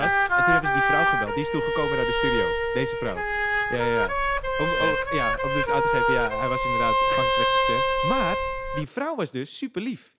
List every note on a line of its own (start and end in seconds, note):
0.00 0.29 G4
0.29 0.60 F4
0.63 1.26 G4
1.27 3.15 A#4
3.15 3.78 G#4
3.78 4.08 A#4
4.08 4.39 C#5
4.43 5.05 C5
5.05 5.37 C#5
5.37 5.66 C5
5.66 6.29 A#4
6.29 8.82 C5